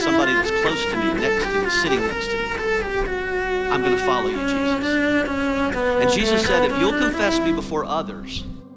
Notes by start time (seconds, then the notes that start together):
0.00 E4
0.22 F4
0.43 A4
0.69 A#4
0.93 E4
1.18 A4
1.44 G4
1.64 F4
1.86 G4
1.98 A4
2.09 A#4
2.58 A4
2.81 G4
3.05 F#4
4.34 C#4
4.81 D4
5.26 C#4
5.73 B3
6.21 A3
6.46 B3
6.70 C#4
6.89 D4
7.12 E4